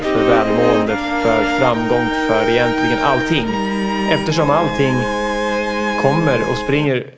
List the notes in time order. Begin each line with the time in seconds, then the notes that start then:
0.00 C4 D#4 G4 D#5
0.44 D#4 G#4
0.87 A#3 D4 A#4 F5
1.71 D#4 G5
3.47 G3 A#5
4.29 G#3 C5 G#5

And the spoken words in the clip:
för välmående, för framgång, för egentligen allting. Eftersom allting kommer och springer